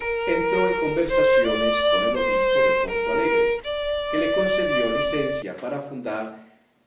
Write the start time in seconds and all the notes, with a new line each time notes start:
0.00 A#4
1.08 C5
1.44 D5
2.15 C5
2.87 A#4
3.63 D5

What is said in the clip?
entró en conversaciones con el obispo de Porto Alegre, que le concedió licencia para fundar